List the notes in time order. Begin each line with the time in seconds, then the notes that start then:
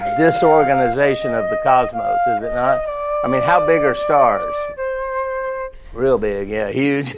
0.00 F5
0.96 D#5
1.92 F5
2.40 D#5
2.86 D5
4.77 C5